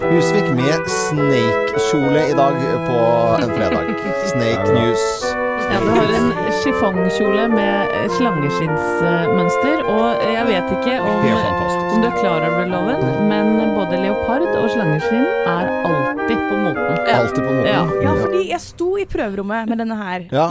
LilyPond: <<
  \new Staff \with { instrumentName = "trumpet" } { \time 4/4 \tempo 4 = 104 e''4 b'4 e''4 fis''4 | gis''2 e''2~ | e''4 d''4 cis''4 d''4 | dis''4 d''4 c''4 ais'4 |
f''4 g''2 a''4~ | a''4 f''4 g''2~ | g''4 gis''4 g''4 gis''4 | g''4 f''4 dis''4 d''4 | }
  \new Staff \with { instrumentName = "horn" } { \time 4/4 g'4 b'8 a'8 b'4 cis''8 b'8~ | b'2. cis''4~ | cis''4 b'4 g'4 a'4 | g'4 f'8 ais'4 a'8 f'4 |
c''4 d''4 c''2~ | c''4 d''4 ais'2 | c''2 cis''4 c''4 | ais'8 c''8 d''4 c''4 b'4 | }
  \new Staff \with { instrumentName = "trombone" } { \time 4/4 b4 g'8 fis'8 e'4. dis'8 | e'2 gis'2 | a'4 fis'4 e'4 d'8 c'8 | ais8 c'8 d'8. dis'16 f'8 c'8 d'4 |
f'2 e'4 f'4~ | f'2 dis'2~ | dis'2 ais'4 dis'8 f'8 | g'4 gis'8 g'2~ g'8 | }
  \new Staff \with { instrumentName = "tuba" } { \time 4/4 e4. fis8 gis4 a8 b8 | e2 e'4 cis'4 | a4 b4 e4 fis4 | g8 a8 ais4 f4 ais4 |
a4 ais4 c'4 f4~ | f4 ais4 dis4 dis'8 d'8 | c'8 ais8 gis4 ais4 c'8 d'8 | dis'4 b4 c'4 g4 | }
>>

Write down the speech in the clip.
Husvik, med Snake-kjole i dag på en fredag. Snake. News. Ja, du har en chiffongkjole med slangeskinnsmønster, og jeg vet ikke om, om du er klar over det, Loven, men både leopard og slangeskinn er alltid på moten. Alltid på moten. Ja. Ja, fordi jeg sto i prøverommet med denne her Ja.